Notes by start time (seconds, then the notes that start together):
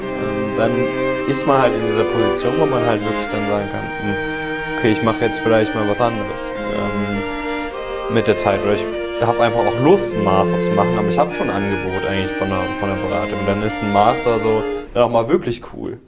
0.00 C3 D#4 G4 C5
1.20 C4
1.51 G#4
1.79 B3 F4 D5
2.07 G4
2.37 C4 D#4 D#5
2.67 A#3
2.96 G#3 C5 F5
3.26 A#3 D4 A#4
3.56 D#3 D#4 G5
5.35 D#4
5.64 D4
5.94 C4 C5
6.25 A#3
6.55 G#3 F5
7.12 A#3 D4 A#4
7.70 G4 C5 D#5
8.35 A3 F4
8.91 A#3 A#4 D5
9.55 A#2
10.10 F3 A4 C5
11.28 D4 A#4 G#5
11.88 D#4 G5
12.22 D4
12.48 C4 C5
12.80 A#3
13.08 G#3 F5
13.66 A#3 D4 A#4
13.94 D#4
14.27 D4
14.55 G#4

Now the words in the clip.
ähm, dann ist man halt in dieser Position, wo man halt wirklich dann sagen kann, hm, okay, ich mache jetzt vielleicht mal was anderes ähm, mit der Zeit. Oder ich habe einfach auch Lust, einen Master zu machen, aber ich habe schon ein Angebot eigentlich von einer, von einer Beratung. Und dann ist ein Master so dann auch mal wirklich cool.